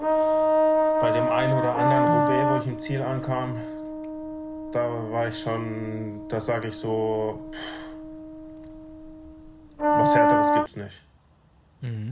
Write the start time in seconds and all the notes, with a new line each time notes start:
0.00 D#4
1.75 D4
2.62 D#4
9.79 D4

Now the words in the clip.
bei dem einen oder anderen Roubaix, wo ich im Ziel ankam, da war ich schon, da sage ich so, pff, was härteres gibt's nicht.